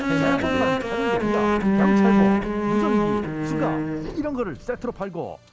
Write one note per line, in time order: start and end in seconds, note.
0.00 0.40 C#4
0.41 0.80 C4
0.80 1.20 A#3
1.20 1.60 G#3
1.61 2.41 G3
2.43 3.23 G#3
3.25 4.05 D#3